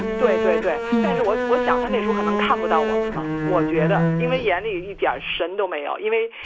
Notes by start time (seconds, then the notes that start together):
0.00 A3
0.63 A#3
1.25 B3
1.87 G#3
2.49 A3
3.14 D#3
3.74 E3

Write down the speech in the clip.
对对对，但是我我想他那时候可能看不到我们了。我觉得，因为眼里一点神都没有，因为